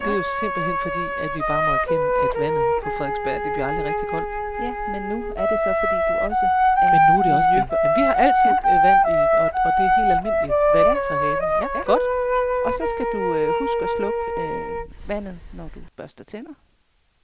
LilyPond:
\new Staff \with { instrumentName = "flute" } { \time 4/4 \tempo 4 = 129 cis''2. dis''4 | b'4 ais'4 gis'2~ | gis'2.~ gis'8 e''8~ | e''4. fis''4 g''4 fis''8~ |
fis''8 e''4 fis''4 g''4 e''8~ | e''8 fis''4. e''8 d''4 cis''8~ | cis''8 dis''8 cis''8 b'2 ais'8~ | ais'1 | }